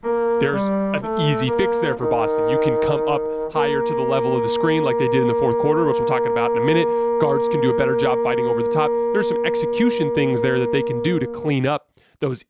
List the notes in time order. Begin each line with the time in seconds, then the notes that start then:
0.02 A#3
0.51 G3
1.01 A3
1.46 A#3
2.00 D#3
3.52 A#3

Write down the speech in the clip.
There's an easy fix there for Boston. You can come up higher to the level of the screen like they did in the fourth quarter, which we'll talk about in a minute. Guards can do a better job fighting over the top. There's some execution things there that they can do to clean up those.